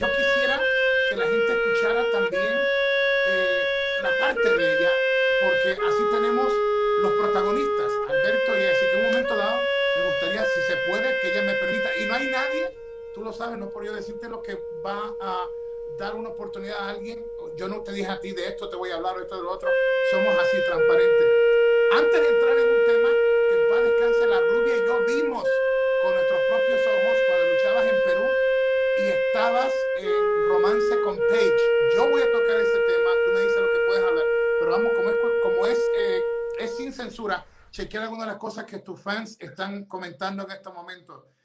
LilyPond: \new Staff \with { instrumentName = "clarinet" } { \time 4/4 \tempo 4 = 52 cis''8 c''8 ais'4 cis''4. c''16 ais'16 | c''4 gis'2 c''4 | cis''4 c''2 ais'4~ | ais'1~ |
ais'4 c''4 ais'2~ | ais'2 c''2~ | c''2 gis'4 ais'4~ | ais'1 | }